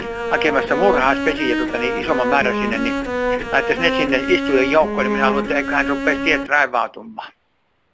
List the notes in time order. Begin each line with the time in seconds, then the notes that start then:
0.00 A#3
0.68 B3
1.04 C#4
1.37 D#4
1.68 A#3
2.05 B3
2.39 G#3
2.73 C#4
3.05 B3
3.42 A#3
3.76 C4
4.09 C#4
4.81 G#3
5.45 C#4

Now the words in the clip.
hakemassa murhaaspesiä niin isomman määrän sinne, niin laittaisi ne sinne istujen joukkoon, niin minä luulen, että eiköhän rupeaisi tiet raivautumaan.